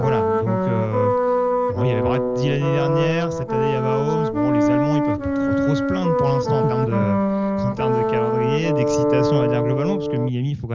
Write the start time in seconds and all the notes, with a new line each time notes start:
0.00 A3
0.44 F#3
0.90 B3
1.73 B2
2.59 E3
3.47 A3
4.32 D4
5.18 C#4
6.01 B3
6.44 A3
6.90 G3
7.76 A3
8.61 D3